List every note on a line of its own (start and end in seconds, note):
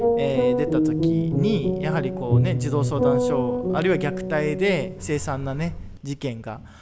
0.00 0.33 A#3
0.35 0.67 B3
0.67 0.98 D#3
0.98 1.31 E3
1.32 1.62 C#3
1.62 2.28 F#3
2.30 2.96 B2
2.98 3.63 B3
3.63 4.95 F#3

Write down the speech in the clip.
えー出た時にやはりこうね児童相談所あるいは虐待で凄惨なね事件が